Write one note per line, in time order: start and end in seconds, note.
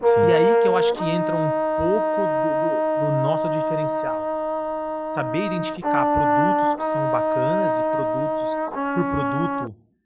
0.01 0.95 A#3
0.95 5.79 D#4
5.83 6.77 D4
6.77 8.71 D#4
8.74 9.67 C#4